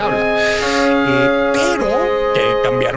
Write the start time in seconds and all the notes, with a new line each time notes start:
0.00 C4 G#4 D#5 G#5
0.60 C#4 C#5 F5
1.76 G#3 C5 D#5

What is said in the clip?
habla. Eh, pero que cambiar